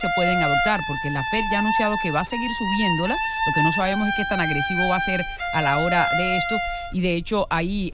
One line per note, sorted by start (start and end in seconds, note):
0.00 0.73 F5
0.73 2.27 A5
2.30 3.05 A#5
3.05 3.81 A5
3.84 5.38 G5
5.39 6.93 F5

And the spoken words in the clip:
se pueden adoptar? Porque la Fed ya ha anunciado que va a seguir subiéndola. Lo que no sabemos es qué tan agresivo va a ser a la hora de esto. Y de hecho, hay